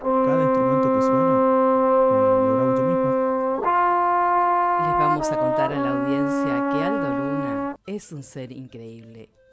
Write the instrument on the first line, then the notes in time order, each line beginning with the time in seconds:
trombone
0.00 C4
3.64 F4
5.18 D#4
5.71 C#4